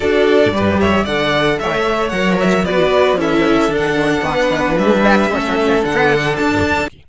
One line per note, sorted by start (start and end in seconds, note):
0.00 0.52 D4
0.00 0.51 F#4
0.00 0.53 A4
0.00 0.78 D5
0.52 1.05 G3
0.52 1.07 G4
0.52 0.80 B4
0.80 1.04 C#5
0.80 1.05 E5
1.04 1.59 D3
1.04 2.13 A4
1.04 1.57 D5
1.04 1.58 F#5
1.58 2.12 A3
1.58 2.65 C#5
1.58 2.08 E5
2.08 2.65 F#3
2.08 2.66 A#4
2.08 2.35 F#5
2.40 2.64 E5
2.64 3.17 B3
2.64 3.17 F#4
2.64 3.18 B4
2.64 3.17 D5
3.17 3.70 C#4
3.17 3.70 E4
3.17 4.25 A4
3.17 3.74 E5
3.70 4.21 D4
3.70 5.30 D4
3.76 4.77 F#5
4.21 4.74 B3
4.21 5.30 B4
4.77 5.30 G3
4.77 5.84 E5
5.30 5.83 A3
5.30 5.81 C#4
5.30 6.88 A4
5.81 6.38 D3
5.81 6.87 D4
5.81 6.36 F#5
6.36 6.88 D4
6.36 6.88 A5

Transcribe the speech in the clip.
me. Give it to me all day long. All right. I'll let you breathe for a little bit with some Pandora's box stuff, and we'll move back to our Start Stash or Trash. Okie dokie.